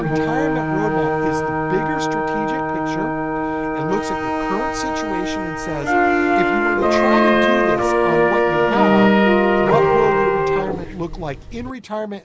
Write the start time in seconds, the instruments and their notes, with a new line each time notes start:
0.00 double bass D#3, saxophone D#4, oboe A#4, trumpet G5
3.89 double bass D#4
5.82 double bass D4, saxophone F4, trumpet F5
6.80 double bass A3, oboe C5, trumpet D#5
7.77 double bass A#3, oboe A#4, trumpet D5
8.71 double bass G3, saxophone D#4, trumpet D#5
9.21 saxophone F4
9.71 double bass D#3, saxophone G4, trumpet C5